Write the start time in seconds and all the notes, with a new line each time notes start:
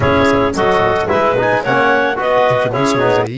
0.00 C#4 E4 G#4 C#5
0.54 F#3 F#4 A4 D#5
1.08 G#3 E4 B4 E5
1.37 D#4 G#5
1.63 A#3 C#4 C#5 F#5
2.15 B3 F#4 B4 D#5
2.71 C#4 E4 G#4 C#5
2.98 B3 D#4